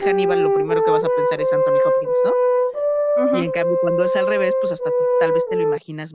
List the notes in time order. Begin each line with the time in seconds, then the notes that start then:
0.00 G4
0.67 A4
1.02 B4
1.37 C5
2.04 B4
2.73 D5
3.44 C5
4.79 B4
5.47 A4